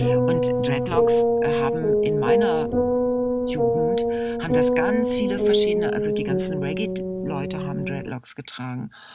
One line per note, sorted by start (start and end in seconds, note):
0.00 0.90 B3
0.92 1.81 A#3
1.81 2.25 G#3
2.25 2.70 A#3
2.72 3.57 B3
3.57 4.46 A#3
4.49 5.37 B3
5.37 6.26 G#3
6.27 8.06 F#3